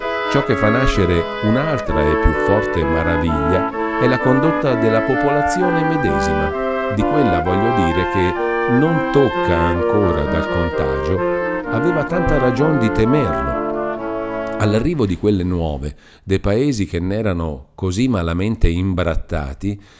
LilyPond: <<
  \new Staff \with { instrumentName = "flute" } { \time 4/4 \tempo 4 = 129 e''2. dis''4 | cis''4 b'2 a'4 | cis''4 d''4 e''4 f''4 | g''2 e''4 f''4 |
g''4 a''4 g''2 | a''4 d''4 dis''8 d''8 c''4~ | c''4 ais'4 c''4 a'4~ | a'8 g'8 f'4 e'2 | }
  \new Staff \with { instrumentName = "oboe" } { \time 4/4 b'4 cis''4 b'2 | a'2 gis'4 e'4 | a'4. gis'8 a'2 | g'4 b'4 c''4 b'4 |
c''2 d''4 c''4~ | c''4 ais'2. | a'4 f'4 g'4 f'4 | e'4. d'8 cis'2 | }
  \new Staff \with { instrumentName = "clarinet" } { \time 4/4 gis'1 | e'4 fis'4 e'8 d'8 cis'4 | e'4 d'4 e'4 d'4~ | d'4 g'2 f'4 |
g'4 f'2 e'4 | f'2 dis'8 f'8 g'4 | f'8 dis'8 d'4 c'4. d'8 | a1 | }
  \new Staff \with { instrumentName = "bassoon" } { \time 4/4 e'8 dis'8 cis'4 gis2 | a4 d4 e4 a,4 | a4 b4 cis'4 d'4 | b4 g4 c'4 d'4 |
e'4 f'4 ais4 c'4 | f4 ais8 a8 g8 f8 dis4 | f4 ais,4 e4 f4 | cis4 d4 a,2 | }
>>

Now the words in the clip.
ciò che fa nascere un'altra e più forte maraviglia è la condotta della popolazione medesima, di quella voglio dire che non tocca ancora dal contagio, aveva tanta ragione di temerlo All'arrivo di quelle nuove, dei paesi che n'erano così malamente imbrattati,